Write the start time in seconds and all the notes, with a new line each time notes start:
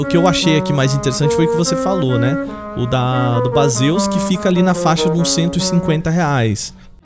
0.00 C#4
0.41 F#3
0.80 G#3
1.20 A#3
1.64 C4
2.07 C#4
2.46 G#3
3.10 C#4
3.31 B3
3.51 A#3
3.74 G#3
3.92 G3
4.32 G#3
4.54 F#3
4.72 F3
4.96 D#3
5.15 C#3
5.58 F#3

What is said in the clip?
O que eu achei aqui mais interessante foi o que você falou, né? O da do Baseus, que fica ali na faixa de uns 150 reais.